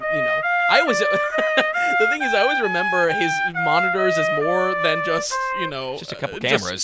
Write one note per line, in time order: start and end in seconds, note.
0.00 0.42 D#5
0.42 0.86 F5
0.86 1.30 D5
1.31 1.73 D#5
1.73 2.17 F5
2.19 2.62 G5
2.62 3.07 G#5
3.07 3.51 G5
3.53 3.97 F5
3.97 4.40 D#5
4.40 5.28 D5
5.30 5.74 C5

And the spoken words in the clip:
You know, I always the thing is I always remember his monitors as more than just you know Just a couple uh, cameras.